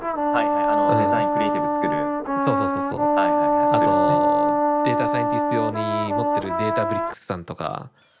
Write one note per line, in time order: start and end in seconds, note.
0.00 0.15 E4
0.15 2.24 D4
2.26 2.96 C#4
2.96 5.73 D4
5.73 6.08 E4
6.08 6.43 D4
6.43 7.13 E4